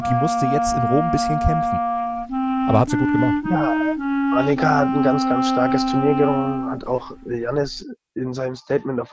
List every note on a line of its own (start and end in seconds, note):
0.00 2.26 A#3
2.28 2.85 C4
2.86 3.42 D4
3.42 3.96 D#4
3.96 4.53 C#4
4.54 6.80 C4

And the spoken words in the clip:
Die musste jetzt in Rom ein bisschen kämpfen. Aber hat sie gut gemacht. Ja, Annika hat ein ganz, ganz starkes Turnier gerungen, hat auch Janis in seinem Statement auf